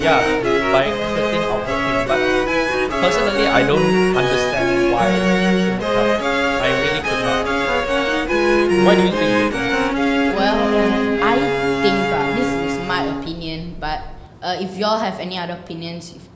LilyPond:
<<
  \new Staff \with { instrumentName = "violin" } { \time 4/4 \tempo 4 = 145 fis''4 e''4 dis''2 | e''4 fis''4 gis''4 e''4 | fis''4 ais''4 gis''2 | fis''2 dis''4 f''4 |
fis''4 gis''8 fis''8 f''4 fis''4 | gis''4 ais''4 gis''4 fis''4 | f''4 dis''2 f''4~ | f''1 | }
  \new Staff \with { instrumentName = "violin" } { \time 4/4 ais'4 gis'8 ais'8 c''2 | cis''4 b'2 cis''4~ | cis''4 b'8 ais'8 dis''4 cis''4~ | cis''2 c''4 cis''4~ |
cis''4 dis''4 cis''2 | b'4 ais'4 c''4 ais'4 | gis'1~ | gis'1 | }
  \new Staff \with { instrumentName = "viola" } { \time 4/4 cis'8 dis'8 f'8 fis'8 gis'2~ | gis'4 fis'4 e'8 fis'8 gis'4 | cis'4 fis'2 f'4 | ais'2 gis'2 |
ais'4 gis'2 cis'8 dis'8 | f'2 dis'4 cis'4~ | cis'4 c'2 cis'4~ | cis'1 | }
  \new Staff \with { instrumentName = "cello" } { \time 4/4 ais8 c'8 cis'4 gis2 | cis'4 dis'4 e'8 dis'8 cis'8 b8 | ais8 gis8 fis4 b4 cis'4 | fis2 gis4 cis'4 |
c'8 ais8 c'4 cis'8 b8 ais4 | gis4 fis4 gis4 ais8 c'8 | cis'4 gis2 cis4~ | cis1 | }
>>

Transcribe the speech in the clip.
Yeah, by hurting outward pain. But personally, I don't understand why it would help. I really could not. Why do you think, Jakhen? Well, uh, I think uh, this is my opinion, but uh, if y'all have any other opinions,